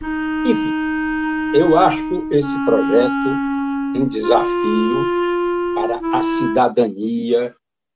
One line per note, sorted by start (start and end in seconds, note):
0.01 2.38 D#4
2.38 4.18 C#4
4.20 5.99 F4
5.99 6.58 E4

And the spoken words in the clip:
Enfim, eu acho esse projeto um desafio para a cidadania